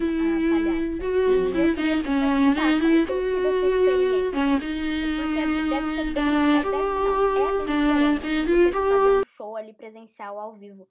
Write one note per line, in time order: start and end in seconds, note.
0.00 1.00 E4
1.00 1.52 F#4
1.53 1.76 E4
1.76 2.02 D#4
2.05 2.55 C#4
2.55 2.80 D#4
2.80 3.05 E4
3.08 4.33 F#4
4.33 4.58 C#4
4.61 6.14 D#4
6.15 6.63 D4
6.63 7.65 G4
7.67 8.18 D4
8.23 8.46 D#4
8.46 8.72 F4
8.72 9.23 G4